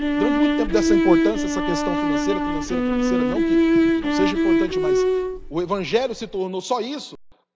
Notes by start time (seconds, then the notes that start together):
0.00 D4
0.71 E4
1.33 D4
2.69 B3
3.35 E4
4.02 D4
4.34 E4
4.69 F#4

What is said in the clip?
durante muito tempo dessa importância, essa questão financeira, financeira, financeira, não que não seja importante, mas o evangelho se tornou só isso,